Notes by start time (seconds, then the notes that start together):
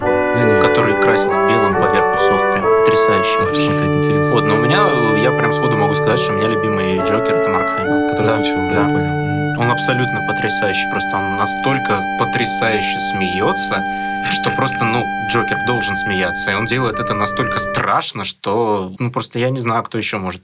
0.00 B3 D4 F#4 B4
0.43 A3
0.85 G3 G4
1.29 E4 C#5
1.72 F#3 F#4 A4 D5
2.16 G3 B4
2.60 A3 E4 A4 C#5
3.45 D3 F#4 D5
6.09 F#3
6.96 A3 C#4 E5
7.82 D4 F#5
8.70 D3
9.54 G3 A#4 G5
16.92 D5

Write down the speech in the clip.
Ну, который красил белым поверх усов прям. Потрясающе. Посмотреть интересно. Вот, но у меня я прям сходу могу сказать, что у меня любимый Джокер это Марк Хэмилл. Который да, озвучивал, да, да, я понял. Он абсолютно потрясающий. Просто он настолько потрясающе смеется, что просто, ну, Джокер должен смеяться. И он делает это настолько страшно, что, ну, просто я не знаю, кто еще может